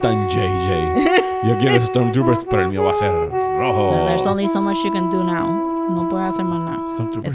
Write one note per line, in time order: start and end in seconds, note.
0.00 2.15 F#4
2.16 2.43 E4
2.43 2.71 F#4
2.75 3.27 G#4
3.27 4.36 F#4
4.36 7.22 E4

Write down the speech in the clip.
tan JJ. Yo quiero Stormtroopers, pero el mío va a ser rojo. No, There's only so much you can do now. No puedes hacer más nada. Stormtroopers